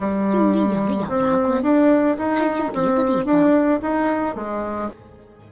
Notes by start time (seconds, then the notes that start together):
0.00 G3
1.08 C4
1.62 D4
2.17 D#4
2.73 C4
3.25 D4
3.82 D#4
4.35 G#3